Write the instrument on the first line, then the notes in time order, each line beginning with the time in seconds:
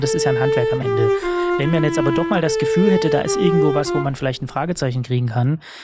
violin
0.00 A4
0.82 G4
1.22 F4
1.62 E4
2.44 A4
3.24 G4
3.85 F4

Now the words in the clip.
Das ist ja ein Handwerk am Ende. Wenn man jetzt aber doch mal das Gefühl hätte, da ist irgendwo was, wo man vielleicht ein Fragezeichen kriegen kann,